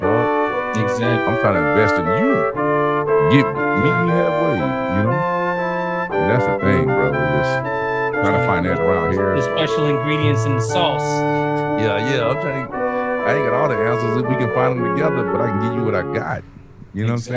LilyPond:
<<
  \new Staff \with { instrumentName = "trumpet" } { \time 4/4 \tempo 4 = 118 d''2 g''4 f''4 | e''4 d''4 c''4 f''4 | g''2 a''2 | g''8 f''8 e''8 f''8 g''4 a''4 |
f''4 e''4 d''4 cis''4~ | cis''4 fis''2. | e''4 d''2 cis''4 | d''4 cis''8 b'8 a'4 gis'4 | }
  \new Staff \with { instrumentName = "horn" } { \time 4/4 a'4 b'4. cis''8 d''4 | cis''4 a'2. | d''4 c''2. | b'4 g'4 c''4 a'4~ |
a'4 b'2 a'4~ | a'1~ | a'4 b'2 a'4~ | a'4 gis'4. fis'4 f'8 | }
  \new Staff \with { instrumentName = "trombone" } { \time 4/4 fis'2 g'4 a'4~ | a'8 g'8 f'4 e'4 f'4~ | f'4 e'4 f'4 e'4 | d'4 c'8 d'8 e'2 |
d'4 b4 e'2~ | e'4 d'2. | e'4 fis'4 e'2 | a8 b8 cis'2. | }
  \new Staff \with { instrumentName = "tuba" } { \time 4/4 d'4 b4 e'4 d'4 | a4 d4 a4 d'8 a8 | ais4 c'4 f2 | g4 c2 cis'4 |
d'4 gis2 a4 | a,4 d2 d'4 | cis'4 b4 gis4 a8 gis8 | fis4 f4 fis4 cis4 | }
>>